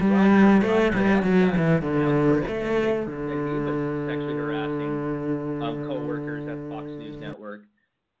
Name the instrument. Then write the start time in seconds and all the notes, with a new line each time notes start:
cello
0.00 G3
0.61 A3
0.94 G3
1.22 F#3
1.56 E3
1.81 D3
2.47 A3
3.06 D3